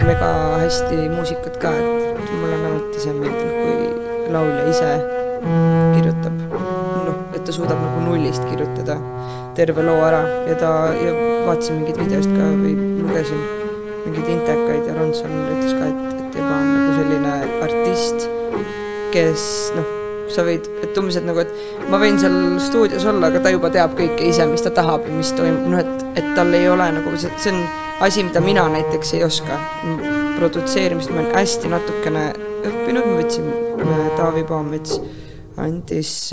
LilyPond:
\new Staff \with { instrumentName = "double bass" } { \time 4/4 \tempo 4 = 55 b4. ais8 gis4 ais4 | b4 e4 fis4 b,4~ | b,4 b4 ais4 g4 | gis4 ais4 c'4 cis'4 |
ais4 gis2. | cis'4 c'4 ais4 c'4 | d'4 dis'4 dis4 dis'8 d'8 | c'8 ais8 gis4 ais4 dis4 | }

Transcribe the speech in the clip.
mega hästi muusikat ka, et, et mulle on alati see meeldinud, kui laulja ise kirjutab noh, et ta suudab nagu nullist kirjutada terve loo ära ja ta ja vaatasin mingeid videost ka või lugesin mingeid intekaid ja Ronson ütles ka, et, et Jeba on nagu selline artist, kes noh, sa võid, et umbes, et nagu, et ma võin seal stuudios olla, aga ta juba teab kõike ise, mis ta tahab ja mis toimub, noh, et, et tal ei ole nagu see, see on asi, mida mina näiteks ei oska. produtseerimist ma olen hästi natukene õppinud, ma võtsin, Taavi Paamets andis